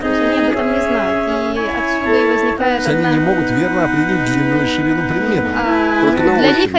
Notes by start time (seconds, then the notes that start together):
0.00 C4 D#4 G#4 D#5
0.49 C#4 E5
1.55 E4 C#5 G#5
2.05 A3 A5
2.57 B3 D#4 B4 F#5
5.64 E4 G#5
6.16 D#4 F#4 A5